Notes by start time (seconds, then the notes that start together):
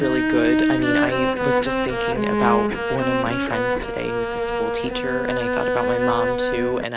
0.00 D#4
0.82 D4
1.09 C4
1.37 B3
1.64 C4
1.89 A#3
2.15 G#3
2.74 A#3
2.99 C4
3.28 C#4
3.50 B3
3.82 A#3
4.89 B3